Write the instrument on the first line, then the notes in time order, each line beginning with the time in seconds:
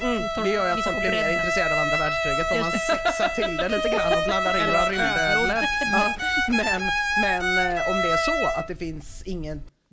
violin
0.00 E5
3.69 D#5
4.30 E5
4.93 F#5
5.55 G#5
6.19 F#5
6.52 G#5
6.62 A5
6.79 G#5
7.40 F#5
7.76 E5